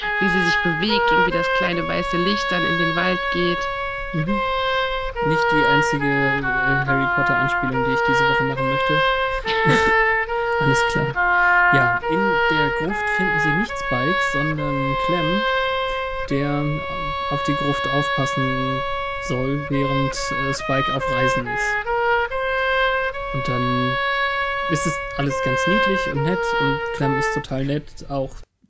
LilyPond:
\new Staff \with { instrumentName = "oboe" } { \time 4/4 \tempo 4 = 70 gis'4 ais'8 c''8 cis''2~ | cis''4 c''4 ais'4 gis'8 fis'8 | f'4 ais'4 c''4 a'4 | ais'4 f'4 ais'4 gis'4 |
cis''4 c''2 cis''4~ | cis''2. c''8 cis''8 | dis''8 c''8 gis'8 ais'8 c''4 cis''4~ | cis''4. c''4 ais'4 a'8 | }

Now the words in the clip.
wie sie sich bewegt und wie das kleine weiße Licht dann in den Wald geht. Mhm. Nicht die einzige äh, Harry Potter Anspielung, die ich diese Woche machen möchte. Alles klar. Ja, in der Gruft finden sie nicht Spike, sondern Clem, der auf die Gruft aufpassen soll, während äh, Spike auf Reisen ist. Und dann ist es alles ganz niedlich und nett und Clem ist total nett auch